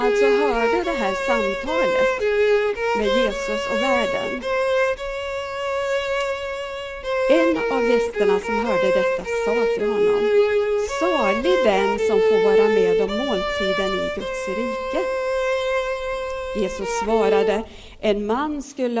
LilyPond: \new Staff \with { instrumentName = "violin" } { \time 4/4 \tempo 4 = 109 gis'4 ais'8 cis''4. c''4 | gis'4 ais'8 c''8 cis''2 | c''4 cis''2.~ | cis''8. c''4 ais'4 gis'8 ais'8 c''16~ |
c''8. ais'4 gis'2 cis''16~ | cis''8. c''8 ais'8 a'2 d''16~ | d''4.~ d''16 c''2~ c''16~ | c''2~ c''8 ais'8 a'4 | }